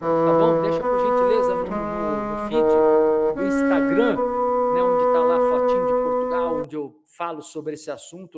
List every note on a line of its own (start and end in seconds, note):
0.01 0.80 E3
0.80 1.64 B3
1.70 2.50 G#3
2.50 3.33 D#3
3.34 4.14 C#4
4.14 6.64 B3